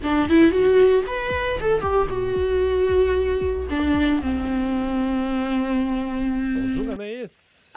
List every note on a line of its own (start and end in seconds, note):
0.03 0.29 D4
0.29 0.51 E4
0.51 1.03 F#4
1.06 1.59 B4
1.60 1.81 A4
1.81 2.07 G4
2.09 3.67 F#4
3.70 4.21 D4
4.21 6.96 C4